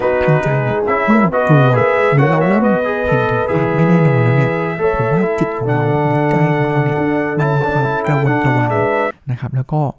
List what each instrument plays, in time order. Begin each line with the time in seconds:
0.00 tuba B3, trombone D#4, horn F#4, trumpet B4
0.42 tuba G#3, horn G#4
0.86 tuba C#4, trombone E4, trumpet E5
1.10 horn A#4
1.30 tuba B3, trombone F#4, horn B4, trumpet D#5
1.73 tuba A#3, trombone G#4, trumpet E5
1.96 tuba G#3
2.18 tuba A#3, trombone F#4, horn C#5, trumpet F#5
2.40 trumpet E5
2.59 tuba B3, horn B4, trumpet D#5
2.84 trombone G#4
3.07 trombone A4
3.47 tuba E3, trombone G#4, trumpet E5
4.78 tuba A3, trombone A4, horn C#5
5.17 trombone E4, horn A4
5.64 tuba D3, trombone D4, trumpet F#5
6.97 tuba D4
7.37 tuba C#4, trombone E4, trumpet A5
7.63 trombone D4
7.82 trombone E4
8.04 trumpet G5
8.25 tuba D4, trombone D4, trumpet F#5
8.68 tuba G#3, horn B4, trumpet E5